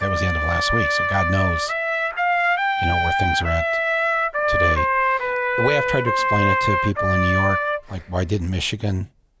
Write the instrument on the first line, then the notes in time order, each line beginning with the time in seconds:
trumpet
0.00 D5
1.68 E5
2.17 F5
2.57 G5
3.44 E5
4.33 D5
4.75 C5
5.19 B4
6.05 C5
6.96 D5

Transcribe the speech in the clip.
That was the end of last week. So God knows, you know, where things are at today. The way I've tried to explain it to people in New York, like why didn't Michigan